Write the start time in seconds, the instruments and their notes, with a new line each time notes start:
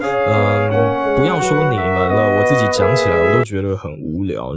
0.00 tuba C#4, trombone G#4, horn C#5, trumpet F5
0.35 tuba B3
0.70 tuba A#3, trombone C#4, trumpet F#5
1.03 tuba G#3
1.38 tuba F#3, trombone F#4, horn B4
1.76 horn A#4, trumpet E5
2.09 tuba B3, horn B4, trumpet D#5
2.75 tuba A#3, trombone G#4, trumpet E5
3.10 tuba G#3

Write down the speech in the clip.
嗯，不要说你们了，我自己讲起来我都觉得很无聊。